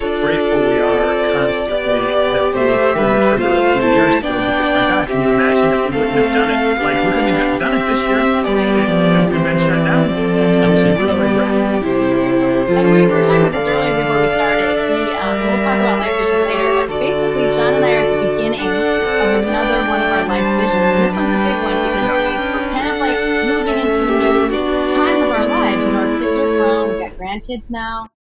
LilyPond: <<
  \new Staff \with { instrumentName = "violin" } { \time 4/4 \tempo 4 = 71 d''2. e''4 | f''8 a''8 g''4 e''4 f''4~ | f''4 e''4 d''4 c''8 d''8~ | d''2 c''2 |
f''4. e''2~ e''8 | d''2 fis''4 g''4 | a''4 g''2 fis''4 | e''4 d''2 cis''4 | }
  \new Staff \with { instrumentName = "violin" } { \time 4/4 a'2 d''4 c''8 b'8 | c''4 d''4 g'4 a'4 | g'1 | a'4 g'2 a'4 |
d''2. cis''4 | a'2 d''2 | c''4 b'2 a'4~ | a'8 g'8 fis'4 e'2 | }
  \new Staff \with { instrumentName = "viola" } { \time 4/4 f'2 g'2 | f'8 e'8 d'4 c'2 | d'4 c'4 b4 c'4~ | c'4 b4 e'4 f'8 g'8 |
a'2 ais'4 a'8 g'8 | fis'2 a'4 d'4~ | d'1 | cis'4 d'4 b4 a4 | }
  \new Staff \with { instrumentName = "cello" } { \time 4/4 d'4 c'4 b4 a8 g8 | a4 b4 c'4 a4 | b4 c'4 g8 f8 e4 | f4 g4 c4 f8 e8 |
d4 d'4 g4 a4 | d2 d'8 c'8 b8 a8 | g8 fis8 g8 a8 b8 cis'8 d'4 | a4 b4 gis4 a4 | }
>>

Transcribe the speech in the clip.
grateful we are constantly that we pulled the trigger a few years ago because my god can you imagine if we wouldn't have done it like we couldn't have got, done it this year no way. it, it would have been mm-hmm. shut down Yeah. so Absolutely. we're really grateful We're super grateful. And we, we were talking about this earlier before we started. We um, and we'll talk about life vision later, but basically Jon and I are at the beginning of another one of our life visions. And this one's a big one because Yeah. we we're kind of like moving into a new time of our lives. You know, our kids are grown, we've got grandkids now.